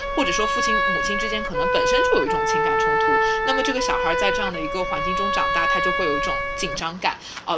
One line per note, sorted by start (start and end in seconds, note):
0.00 1.50 C#5
1.53 2.26 B4
2.26 3.76 A4
3.76 4.51 B4
4.52 6.77 C#5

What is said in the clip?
或者说父亲母亲之间可能本身就有一种情感冲突。那么这个小孩在这样的一个环境中长大，他就会有一种紧张感啊。